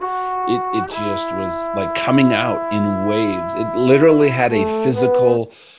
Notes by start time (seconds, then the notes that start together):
0.00 F#4
0.91 E4
4.48 A3
4.93 B3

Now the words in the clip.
it it just was like coming out in waves. It literally had a physical